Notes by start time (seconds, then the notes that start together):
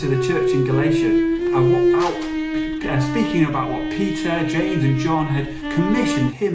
0.00 F#4
0.69 E4
1.40 F4
2.10 D#4
2.81 D4
3.51 D#4
5.62 D4